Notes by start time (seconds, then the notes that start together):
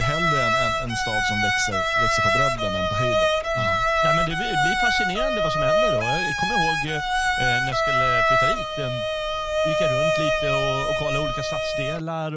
0.00 E5
0.89 F#5
1.71 E5
2.57 D#5
3.43 E5
4.29 F#5
5.15 D#5
6.00 G#5
6.87 F#5
7.72 E5
8.55 D#5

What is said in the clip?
hellre en, en, en, stad som växer, växer på bredden än på höjden. Mm. Ja, men det blir fascinerande vad som händer då. Jag kommer ihåg eh, när jag skulle flytta dit. Eh, gick jag runt lite och, och kollade olika stadsdelar